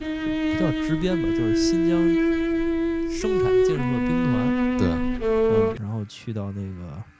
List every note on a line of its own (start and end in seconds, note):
0.00 1.08 D#4
1.09 3.20 E4
3.20 3.74 F#4
3.76 5.21 B3
5.21 5.75 A3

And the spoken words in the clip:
不叫支边吧，就是新疆生产建设兵团，对，嗯，然后去到那个